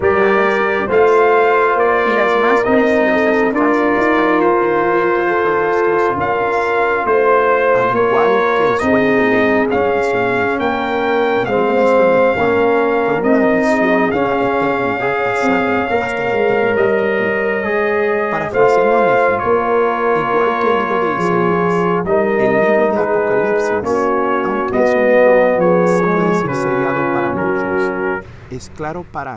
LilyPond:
<<
  \new Staff \with { instrumentName = "trumpet" } { \time 4/4 \tempo 4 = 68 d''4 f''4 d''4 dis''4 | d''4 c''2 f''4 | c''4 cis''4 dis''4 f''4 | g''4 f''2 dis''4 |
f''2. dis''4~ | dis''4 f''4 cis''2~ | cis''4 dis''4 b'4 cis''4 | dis''4 cis''4 b'4 ais'4 | }
  \new Staff \with { instrumentName = "horn" } { \time 4/4 ais'4 c''4. ais'4 a'8 | ais'2 a'4 ais'4 | c''4 ais'4 gis'2 | ais'4 c''4 ais'4. gis'8~ |
gis'4 cis''2.~ | cis''4 c''4 ais'2 | gis'4 ais'4 gis'4 fis'4~ | fis'4 gis'4 fis'8 f'8 fis'4 | }
  \new Staff \with { instrumentName = "trombone" } { \time 4/4 g'4 f'2 dis'4 | f'1~ | f'2 dis'4 cis'4~ | cis'4 c'4 cis'4 dis'4 |
cis'4 gis'4 ais'2 | gis'4 f'2.~ | f'4 dis'2 cis'4 | b4. gis8 cis'2 | }
  \new Staff \with { instrumentName = "tuba" } { \time 4/4 g4 a4 ais4 c'4 | d'8 dis'8 f'2 cis'4 | a4 ais4 c'4 cis'4 | ais4 gis4 ais4 c'4 |
cis'4. c'8 ais8 gis8 g4 | gis4 a4 ais2 | f4 g4 gis4 ais4 | b4 f4 cis4 fis4 | }
>>